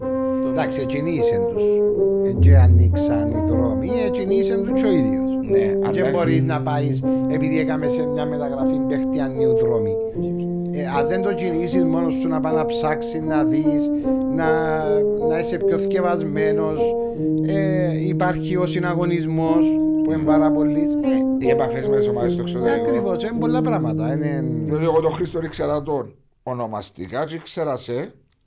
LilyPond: \new Staff \with { instrumentName = "tuba" } { \time 4/4 \tempo 4 = 77 c'4. ais8 gis8 g8 f,8. d'16~ | d'16 dis'16 c'8 b8 g8 c'4 g4 | c4 c'4 b4 c'4 | a4 f4 ais4 c'4 |
ais4 dis'8 d'8 c'8 ais8 gis8 ais8 | g4 gis8 ais8 dis2~ | dis4 dis'4 d'4 c'8 ais8 | gis8 f8 ais4 dis2 | }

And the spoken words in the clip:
ναι. Το- Εντάξει, εκινήσεν τους. Εν και ανοίξαν οι δρόμοι, εκινήσεν τους και ο ίδιος. Ναι, Δεν αλλά μπορεί να πάεις επειδή έκαμε σε μια μεταγραφή παίχτη ανίου δρόμοι. Σίγουρα. Ε, αν δεν το κινήσεις μόνος σου να πάει να ψάξεις, να δεις, να, να είσαι πιο θκευασμένος. Ε, υπάρχει ο συναγωνισμός που είναι πάρα πολύ. Ε, οι επαφές με τις ομάδες στο εξωτερικό. Ακριβώς, είναι πολλά πράγματα. Είναι... Διότι εγώ τον Χρήστο ήξερα τον ονομαστικά και ήξερα σε